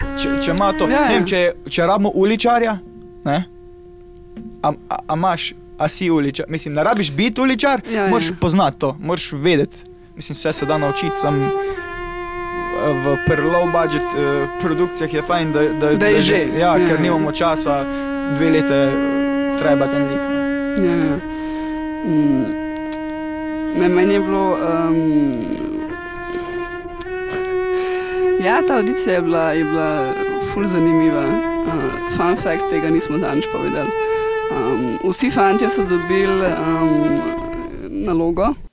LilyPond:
\new Staff \with { instrumentName = "cello" } { \time 4/4 \tempo 4 = 51 cis'8 dis'8 f'2.~ | f'1~ | f'4 g'4 f'2~ | f'4 dis'2 cis'4~ |
cis'2 dis'2~ | dis'2 f'4 fis'4~ | fis'4 g'4 e'4 f'8 g'8 | a'2 g'8 f'8 e'4 | }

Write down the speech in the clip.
če, če ima to, Ja, ja, ne vem, ja. če, če rabimo uličarja, ne? A, a, a imaš, a si uličar, mislim, ne rabiš biti uličar, Ja, ja. moraš poznati to, moraš vedeti. Mislim, vse se da naučiti, sam v low budget uh, produkcijah je fajn, da, da, Da je že. Ja, Ja, ker ja. nimamo časa, dve lete uh, treba ten lik. Ne? Ja, ja. Mm. Ne, meni je bilo. Um, ja, ta audicija je bila, je bila ful zanimiva. Uh, fun fact tega nismo zadnjič povedali. Um, vsi fanti so dobili um, nalogo,